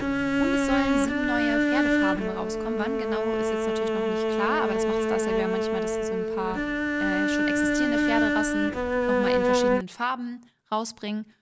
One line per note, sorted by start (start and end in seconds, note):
0.00 1.08 C#4
1.08 2.17 D4
2.18 6.54 A3
6.54 8.72 D4
8.73 9.81 B3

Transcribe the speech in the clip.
Und es sollen sieben neue Pferdefarben rauskommen. Wann genau ist jetzt natürlich noch nicht klar, aber das macht Star Stable ja manchmal, dass sie so ein paar äh, schon existierende Pferderassen nochmal in verschiedenen Farben rausbringen.